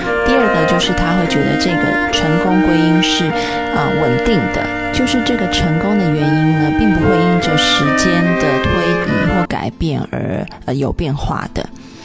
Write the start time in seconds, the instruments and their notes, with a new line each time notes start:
0.00 cello A#3, tuba A#3, oboe F4, trumpet D5
0.40 cello C4, trumpet D#5
0.85 cello D4, oboe A#4, trumpet F5
1.26 tuba C4, cello D#4
1.67 tuba D4, cello F4
2.09 tuba A#3, cello D4
2.47 tuba D#4, cello D#4, trumpet G5
3.30 tuba A#3, cello D4, trumpet F5
6.16 cello D#4, tuba D#4, trumpet G5
6.99 tuba A3, oboe C5, trumpet F5
7.41 tuba B3, cello D4, oboe D5
7.82 tuba C4, cello D#4, trumpet D#5
8.24 cello G4, oboe C5
8.62 cello G#4, trumpet D5
8.68 tuba F3
9.05 cello D4, oboe B4, trumpet D#5
9.26 oboe A4, trumpet F5